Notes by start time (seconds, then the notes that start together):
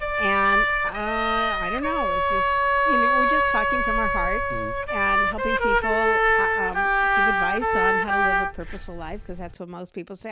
0.00 D5
0.93 D#5
1.81 C#5
4.87 D5
5.37 C5
5.60 A#4
5.81 A4
6.73 G4
7.60 A4
8.07 G4